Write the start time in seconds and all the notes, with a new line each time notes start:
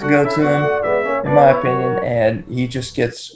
0.00 D4 F#4 A4 F#5
0.22 C#4 E4 E5
0.41 B3 F#4 D5 F#5
0.60 A3
0.82 G#3 B3 E5
1.03 A#3 C#4 C#5
1.25 B3 D4 B4 D5
1.47 E4 C#5
1.64 F#3 F#4 A#4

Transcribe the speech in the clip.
to go to him, in my opinion, and he just gets